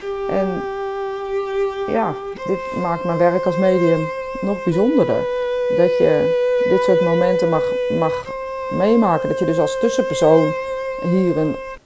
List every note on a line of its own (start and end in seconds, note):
0.00 2.35 G4
2.37 4.71 C5
4.71 8.24 B4
8.24 11.77 C5